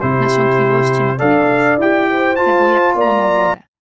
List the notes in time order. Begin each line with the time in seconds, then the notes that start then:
0.00 C3 E4 G4 C5
1.18 D4 A4 D5 F5
1.77 E4 G4 G5
2.10 C5
2.35 F4 A5
2.94 A#3 D5 A#5